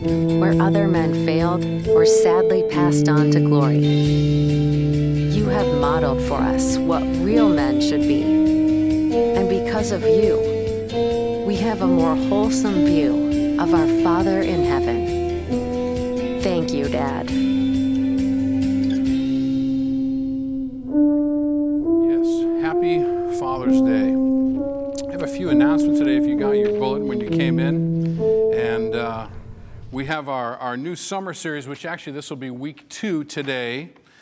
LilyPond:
\new Staff \with { instrumentName = "tuba" } { \time 4/4 \tempo 4 = 66 e2 a4 d4~ | d2 b4 c'4 | d'4 dis'4 ais4 a4 | ais4 c'4 d'4 e'4 |
f'4 b2 c'4~ | c'2. d'4 | e'4 f'4 c'4 cis'4 | d'4 gis4 e4 a4 | }